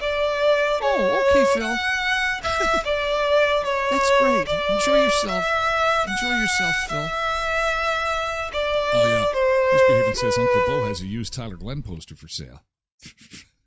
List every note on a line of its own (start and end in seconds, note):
0.00 0.81 D5
0.81 1.60 C#5
1.60 2.41 F#5
2.43 2.83 E5
2.84 3.64 D5
3.64 4.45 C#5
4.46 5.27 D5
5.27 6.07 E5
6.07 6.88 F#5
6.88 8.50 E5
8.53 9.33 D5
9.33 10.14 C5
10.16 10.97 B4